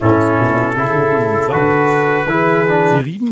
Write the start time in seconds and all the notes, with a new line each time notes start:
0.00 A2 C#4 E4 A4
0.39 B2
0.75 C#3 E4 A4
1.51 D3 F#4 B4
2.26 E3 E4 G#4
2.67 D4